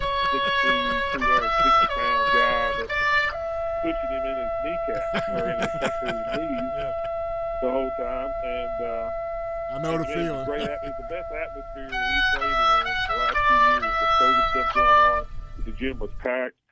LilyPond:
\new Staff \with { instrumentName = "oboe" } { \time 4/4 \tempo 4 = 126 cis''2~ cis''8 d''8 e''4 | cis''2 d''4 e''4~ | e''1~ | e''1~ |
e''1~ | e''1~ | e''4 fis''4 e''4 fis''8 e''8 | d''4 e''2 d''4 | }